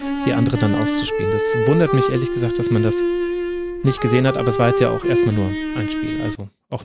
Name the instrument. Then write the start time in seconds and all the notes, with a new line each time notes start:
viola
0.00 C#4
0.54 D4
1.07 A4
1.85 G4
2.11 F4
3.85 G4
3.97 G#4
4.26 G4
5.02 F4
5.30 D#4